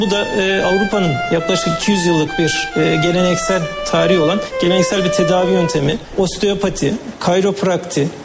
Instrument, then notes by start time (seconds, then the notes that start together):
violin
0.00 A5
0.47 G5
0.92 F5
1.38 E5
1.81 A5
2.27 G5
2.71 F5
3.17 E5
3.60 D5
4.50 C5
4.93 D5
5.39 B4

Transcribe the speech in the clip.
bu da e, Avrupa'nın yaklaşık 200 yıllık bir e, geleneksel tarihi olan geleneksel bir tedavi yöntemi, osteopati, kayroprakti,